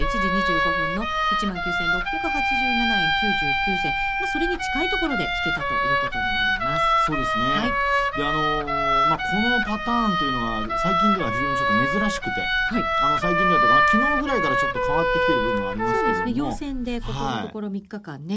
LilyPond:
\new Staff \with { instrumentName = "oboe" } { \time 4/4 \tempo 4 = 118 cis''2 dis''4 f''4 | g''1~ | g''4 fis''4 f''4 cis''4 | fis''4 e''4 dis''4 cis''4 |
dis''4 e''4 fis''4 dis''4~ | dis''4 e''4 cis''2 | fis''4 e''4 d''2 | cis''4 b'2 a'4 | }